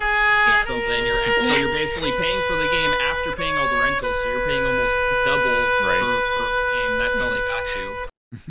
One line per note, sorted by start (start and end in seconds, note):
0.00 0.65 G#4
0.65 1.99 A#4
2.01 3.36 B4
3.37 4.02 C#5
4.02 8.07 B4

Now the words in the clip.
Yeah, so for then you're so you're basically paying for the game after paying all the rentals. So you're paying almost double Right. for for the game. That's how they got you.